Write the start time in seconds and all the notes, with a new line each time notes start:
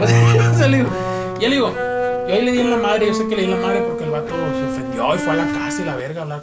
0.00 A#2
0.86 F#3
1.71 B3
2.58 A#3
3.00 A3
3.42 A#3
4.29 C4
5.13 D4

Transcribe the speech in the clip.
o sea, le digo. Ya le digo, yo ahí le di en la madre, yo sé que le di en la madre porque el vato se ofendió y fue a la casa y la verga a hablar